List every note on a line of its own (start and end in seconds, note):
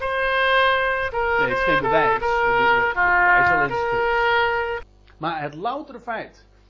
0.00 1.11 C5
1.12 1.48 A#4
1.48 1.82 C5
1.82 2.19 A4
2.20 2.94 A#4
2.94 3.68 F4
3.69 4.80 A#4